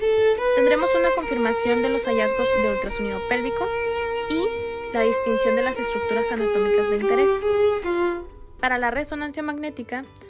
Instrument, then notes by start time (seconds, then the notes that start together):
violin
0.00 A4
0.38 B4
0.77 C5
1.22 A#4
2.03 C5
2.88 A#4
4.95 C5
5.74 A#4
6.37 G#4
7.01 G4
7.41 G#4
7.84 F4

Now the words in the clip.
tendremos una confirmación de los hallazgos de ultrasonido pélvico y la distinción de las estructuras anatómicas de interés. Para la resonancia magnética,